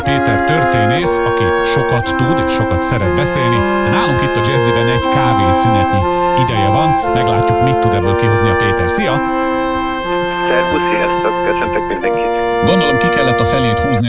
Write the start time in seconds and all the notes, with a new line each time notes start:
0.00 C#4 F4 G#4 F5
0.53 C4
1.00 A#3 C#5 G5
2.01 C4 E4 C5
2.99 F3 F4 G#5
3.52 G3
4.03 G#3
4.51 A#3
4.97 C4 E4 G5
5.99 F3 F4 A5
6.51 E4 G5
7.00 A3 F4 F5
8.00 A#3 D5 G5
9.01 C4 E4 C5
10.02 F3 F4 A5
12.00 A#3 D5 F5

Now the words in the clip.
Péter történész, aki sokat tud és sokat szeret beszélni, de nálunk itt a jazziben egy kávészünetnyi ideje van, meglátjuk mit tud ebből kihozni a Péter. Szia! Szerbusz, sziasztok, köszöntök mindenkit. Gondolom ki kellett a felét húzni